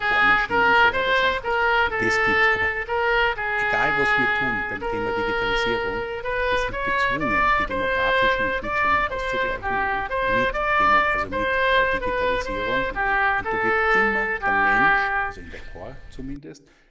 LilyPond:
\new Staff \with { instrumentName = "oboe" } { \time 4/4 \tempo 4 = 125 gis'4 ais'4 c''4 ais'4 | a'2 ais'4 gis'4~ | gis'2 ais'2~ | ais'4 b'4 cis''4 d''4 |
c''2 d''4 c''4 | g'4 c''4 d''4. c''8~ | c''4 b'4 c''4 g'4 | a'2 g'2 | }